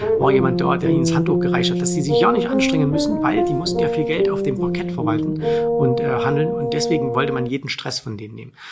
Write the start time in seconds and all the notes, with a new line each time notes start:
0.00 A3
0.20 G3
0.39 F3
0.83 E3
1.25 F3
2.08 A#3
2.48 C4
2.91 D4
3.11 D#4
3.36 F4
3.65 F3
3.74 A#3
4.16 G3
4.57 F3
4.98 D#3
5.42 A#3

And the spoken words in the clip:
war jemand da, der ihnen das Handtuch gereicht hat, dass die sich ja nicht anstrengen müssen, weil die mussten ja viel Geld auf dem Parkett verwalten und äh, handeln. Und deswegen wollte man jeden Stress von denen nehmen.